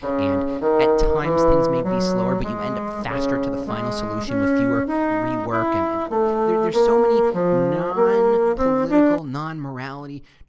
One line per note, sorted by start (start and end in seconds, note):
0.02 0.60 C#3
0.60 1.21 D#3
1.22 1.83 E3
1.83 2.42 F#3
2.42 3.03 G#3
3.08 3.65 C#3
3.65 4.27 G#3
4.27 4.87 C#4
4.87 5.48 D#4
5.51 6.10 E4
6.10 6.71 A3
6.72 7.33 A#3
7.33 7.94 F3
7.95 8.56 A#3
8.56 8.87 C4
8.89 9.18 D4